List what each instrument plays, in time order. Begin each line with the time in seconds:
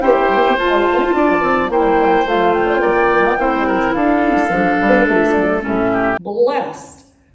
0.00 bassoon E4, clarinet G4, oboe C5, flute G5
0.58 bassoon F4, clarinet F4, flute A5
1.13 bassoon D4, oboe D5
1.42 bassoon C4
1.69 bassoon A#3, clarinet E4, oboe C5, flute G5
2.25 bassoon A3, clarinet F4, flute F5
2.53 flute G5
2.80 bassoon A#3, oboe D5
3.37 bassoon C4, clarinet E4, oboe C5
3.67 oboe A#4
3.93 bassoon D4, oboe A4, flute F5
4.49 bassoon F3, clarinet D4
4.80 bassoon G3
5.07 bassoon A3, flute E5
5.32 flute D5
5.60 bassoon A2, clarinet C#4
5.66 flute E5
5.93 oboe G4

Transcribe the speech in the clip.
it be a lengthening of thy tranquility. In other words, your peace and your days will be blessed